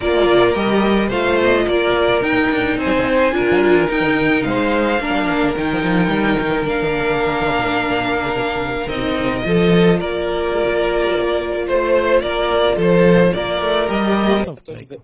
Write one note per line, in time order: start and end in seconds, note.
0.00 0.55 A#3
0.00 0.54 F4
0.00 1.08 A#4
0.00 0.54 D5
0.54 1.10 G3
0.54 1.10 G4
0.54 1.09 D#5
1.08 1.66 A3
1.08 2.22 F4
1.08 1.63 C5
1.08 1.39 F5
1.43 1.68 D#5
1.67 2.21 A#3
1.67 2.78 A#4
1.67 2.22 D5
2.21 2.49 D#4
2.21 3.31 D#4
2.21 2.78 G5
2.50 2.77 D4
2.77 3.32 C4
2.77 3.34 C5
2.77 3.90 G#5
3.31 3.87 D4
3.31 3.87 F4
3.31 4.47 A#4
3.87 4.98 D#4
3.87 4.44 D#4
3.87 4.43 G5
4.43 4.98 G#3
4.43 5.01 C5
4.43 5.54 F5
4.98 5.54 A#3
4.98 5.56 D4
4.98 9.45 A#4
5.56 5.83 D#3
5.56 6.64 D#4
5.56 6.68 G5
5.83 6.07 F3
6.07 6.35 G3
6.39 6.64 D#3
6.64 8.86 A#3
6.64 8.87 D4
6.64 8.88 F5
8.87 9.42 C4
8.87 9.43 D#4
8.87 9.99 D#5
9.43 10.00 F3
9.43 13.86 F4
9.43 9.99 A4
9.99 11.67 A#3
9.99 11.66 A#4
9.99 11.66 D5
11.66 12.22 A3
11.66 12.22 C5
11.66 12.21 C5
12.21 12.76 A#3
12.21 12.76 A#4
12.21 12.76 D5
12.76 13.32 F3
12.76 13.31 A4
12.76 13.33 C5
13.33 13.61 A#3
13.33 14.44 A#4
13.33 13.89 D5
13.61 13.88 A3
13.86 14.44 G3
13.86 14.42 G4
13.86 14.44 D#5